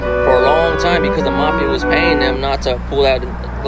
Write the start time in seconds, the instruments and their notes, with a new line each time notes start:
0.00 bassoon B3, clarinet F#4, oboe B4, flute D5
0.58 bassoon E3, clarinet G4, flute C#5
0.89 bassoon F#3, flute B4
1.00 bassoon G3
1.17 bassoon F#3, clarinet C#4, oboe A#4, flute C#5
1.48 clarinet E4
1.78 bassoon B2, clarinet D4, oboe F#4, flute B4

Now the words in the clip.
for a long time because the mafia was paying them not to pull out a